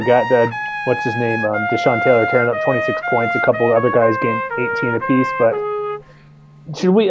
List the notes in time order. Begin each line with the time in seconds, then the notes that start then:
0.00 A#5
0.51 G#5
1.53 F5
2.51 D#5
3.02 F5
3.52 D#5
3.75 C#5
4.00 C5
4.50 A#4
5.00 C5
5.51 G#4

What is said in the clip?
Got uh, what's his name, um, Deshon Taylor, tearing up 26 points. A couple of other guys getting 18 apiece. But should we?